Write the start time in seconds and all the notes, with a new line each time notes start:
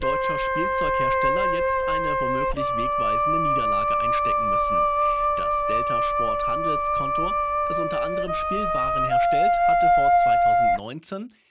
0.01 C5
2.55 D5
8.25 D#5
9.09 F5